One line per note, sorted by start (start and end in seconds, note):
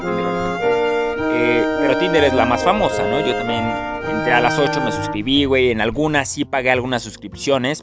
0.00 0.57 F3
0.00 0.60 C4
0.00 0.58 G#4
0.00 1.15 F5
0.58 1.15 A#3
0.58 1.17 D4
0.58 2.29 A#4
1.15 1.73 D#4
1.15 3.45 D#4
1.15 2.88 G5
1.75 2.29 D4
2.29 2.58 C4
2.29 3.43 C5
2.60 2.89 A#3
2.88 3.44 G#3
2.88 4.00 F5
3.44 4.02 A#3
3.44 4.02 D4
3.44 5.16 A#4
4.00 5.18 D#3
4.00 4.62 D#4
4.00 5.14 G5
4.62 5.19 D4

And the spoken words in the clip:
Tinder o la gente pobre. Eh, pero Tinder es la más famosa, ¿no? Yo también entré a las 8, me suscribí, güey. En algunas sí pagué algunas suscripciones.